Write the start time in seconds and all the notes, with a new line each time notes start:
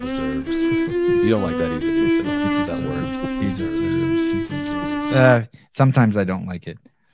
0.00 C4
0.46 E4
0.90 F4
1.35 B3
1.80 E4
2.24 D4
2.67 C4
3.58 E4
4.50 D4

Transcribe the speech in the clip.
Deserves. you don't like that either, do you? So He that word. He deserves. He deserves. Uh, sometimes I don't like it.